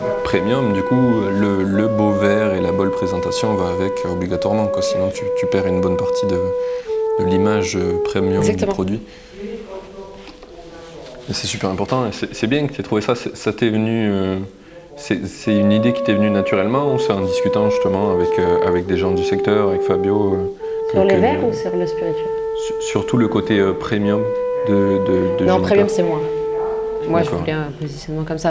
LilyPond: \new Staff \with { instrumentName = "horn" } { \time 4/4 \tempo 4 = 70 b'2 cis''4 b'4~ | b'4 cis''4 b'2 | a'4 gis'8 a'8 b'2~ | b'1~ |
b'2 cis''4. a'8 | b'4 a'4 g'2 | a'1 | b'2 a'2 | }